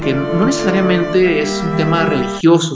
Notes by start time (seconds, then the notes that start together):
0.00 D3 A3 F4 D5
1.21 G3 A#3 G4 E5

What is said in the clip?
que no necesariamente es un tema religioso,